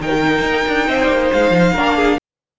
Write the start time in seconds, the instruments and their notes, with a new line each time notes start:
0.00 cello D#3, viola D#4, violin A#4 G5
0.41 cello D#4
0.67 cello D4
0.88 cello C4, violin C5
1.08 cello A#3
1.32 cello G#3, violin F5
1.50 cello F3
1.73 cello A#3, viola D4, violin A#4
1.95 violin G#4